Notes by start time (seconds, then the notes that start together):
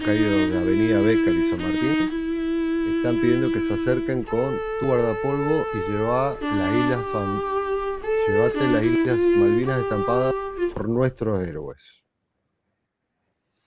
0.00 D#4
0.50 E4
1.59 D#4
2.10 E4
4.27 A4
6.41 D4
6.94 G4
8.03 A4
8.54 D4
8.84 E4
9.09 F4
9.64 G4
10.57 F4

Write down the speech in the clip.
Caídos de Avenida Bécar y San Martín, están pidiendo que se acerquen con tu guardapolvo y lleva las islas llévate las Islas Malvinas estampadas por nuestros héroes.